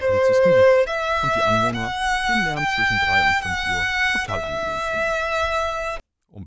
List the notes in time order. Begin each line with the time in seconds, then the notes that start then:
0.00 C5
0.86 E5
1.74 F#5
2.56 G5
3.41 F#5
4.28 E5